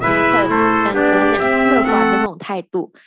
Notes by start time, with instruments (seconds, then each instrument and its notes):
0.00 double bass G#3, clarinet E4, trumpet B4 E5
0.48 double bass A3, trumpet A4 C5
0.91 double bass B3, clarinet D4, trumpet G4 D5
1.39 double bass C4, clarinet C4, trumpet E5
1.84 double bass A3, trumpet A4 F#5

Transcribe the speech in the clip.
很讲怎么讲乐观的那种态度。